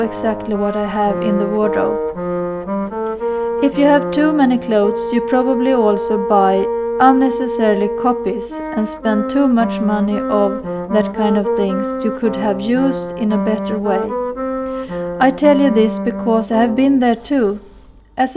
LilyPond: \new Staff \with { instrumentName = "bassoon" } { \time 4/4 \tempo 4 = 113 gis,4 gis4 f4 dis4 | f4 g8 a8 ais4 f4~ | f4 ais2.~ | ais1 |
dis'4 c'4 g4 c'4 | f8 g8 a8 ais8 c'4 c4 | f4 g4 a8 b8 c'4 | f4 g2 c4 | }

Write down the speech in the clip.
exactly what I have in the wardrobe. If you have too many clothes, you probably also buy unnecessarily copies and spend too much money of that kind of things you could have used in a better way. I tell you this because I have been there too. As